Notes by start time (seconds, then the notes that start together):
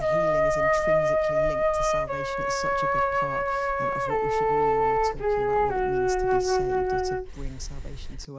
0.00 D#5
2.07 C#5
4.09 A4
5.19 G#4
5.70 F#4